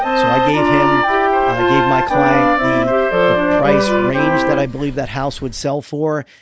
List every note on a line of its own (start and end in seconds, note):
0.00 0.52 C4
0.00 0.53 C5
0.00 0.51 D#5
0.00 0.53 A5
0.52 1.03 D4
0.52 1.05 F4
0.52 1.29 D5
0.52 1.02 A#5
1.02 1.56 E4
1.02 1.56 G4
1.02 1.54 G5
1.32 2.09 C5
1.56 2.07 F4
1.56 2.08 A5
2.08 2.56 B3
2.08 2.59 D4
2.08 2.86 D5
2.08 2.32 G5
2.32 2.58 F5
2.56 3.07 C4
2.56 2.85 E4
2.56 3.10 E5
2.86 3.11 G4
2.86 3.62 C5
3.10 3.62 F3
3.10 3.35 A4
3.10 4.12 D5
3.35 3.61 D4
3.62 4.13 G3
3.62 3.86 G4
3.62 4.13 B4
3.86 4.12 F4
4.12 4.64 C3
4.12 4.66 E4
4.12 4.64 G4
4.12 4.63 C5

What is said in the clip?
So I gave him, I uh, gave my client the the price range that I believe that house would sell for,